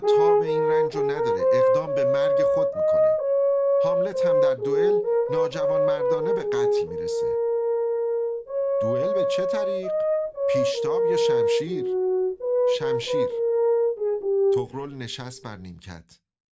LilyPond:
\new Staff \with { instrumentName = "horn" } { \time 4/4 \tempo 4 = 131 gis'4 ais'4 gis'8 ais'8 c''4 | cis''2 dis''4 cis''4~ | cis''4 c''4 gis'4 ais'8 b'8 | cis''4 b'8 ais'8 gis'4 ais'4~ |
ais'2~ ais'8 cis''4.~ | cis''4. dis''4 cis''4 ais'8~ | ais'4. fis'4. b'4 | ais'8 b'8 ais'4. gis'8 g'4 | }